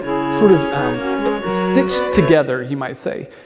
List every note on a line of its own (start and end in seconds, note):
0.00 0.49 C#3
0.00 0.73 E4
0.00 0.96 G#4
0.00 1.86 C#5
0.52 0.74 C#4
0.73 0.94 B3
0.73 0.96 D#4
0.94 1.17 A#3
0.94 1.39 C#4
0.94 1.19 F#4
1.17 1.41 G#3
1.17 1.41 G#4
1.39 2.32 F#4
1.39 1.87 A#4
1.45 1.87 F#3
1.87 2.11 B3
1.87 2.33 B4
1.87 2.12 D5
2.12 2.33 A3
2.12 2.33 C#5